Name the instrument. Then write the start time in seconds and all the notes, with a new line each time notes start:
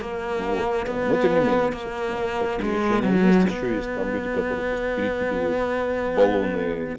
cello
0.00 A#3
0.86 B3
1.72 A#3
2.62 G#3
3.03 F#3
3.49 B3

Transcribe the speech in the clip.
Вот. А, но тем не менее, собственно, такие решения есть. Еще есть там люди, которые просто перекидывают баллоны,